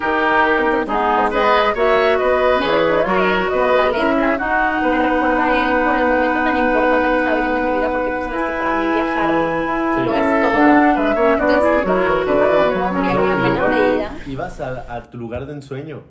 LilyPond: <<
  \new Staff \with { instrumentName = "flute" } { \time 4/4 \tempo 4 = 137 ais'2 gis'4 dis''4 | e''4 dis''4 cis''2 | dis''4 e''4 fis''2~ | fis''1~ |
fis''2. gis''4~ | gis''2. e''4 | fis''4 e''4 d''4 cis''4 | d''4 cis''2 b'4 | }
  \new Staff \with { instrumentName = "oboe" } { \time 4/4 g'2 dis'4 b'4 | cis''4 b'2 ais'4 | b'4 ais'8 gis'8 fis'4 b'4~ | b'1~ |
b'1~ | b'2. a'4~ | a'4 b'8 cis''8 fis'8 gis'8 ais'4 | b'4. ais'16 gis'16 ais'4 fis'4 | }
  \new Staff \with { instrumentName = "clarinet" } { \time 4/4 dis'2 b4 gis'4 | fis'2 gis'4 fis'4~ | fis'4 e'4 dis'2~ | dis'1~ |
dis'2. e'4~ | e'1 | d'4. cis'8 d'8 e'8 fis'4~ | fis'4. cis'8 fis'8 e'8 dis'4 | }
  \new Staff \with { instrumentName = "bassoon" } { \time 4/4 dis2 gis2 | ais4 b4 e4 fis4 | b4 cis'4 dis'4 b4~ | b1~ |
b2. e'4~ | e'4 e4 e'4 cis'4 | d'4 gis8 ais8 b4 fis8 e8 | d8 e8 fis2 b,4 | }
>>